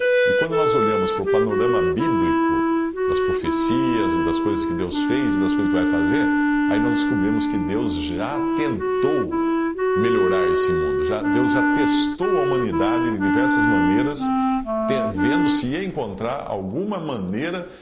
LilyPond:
\new Staff \with { instrumentName = "clarinet" } { \time 4/4 \tempo 4 = 123 b'4 a'4. g'8 fis'4 | e'2 fis'4 e'4~ | e'2 d'2~ | d'1~ |
d'4 e'4 fis'4 e'4 | fis'2. d'4~ | d'4 fis'4 e'4 d'4~ | d'4 c'4 a4 d'4 | }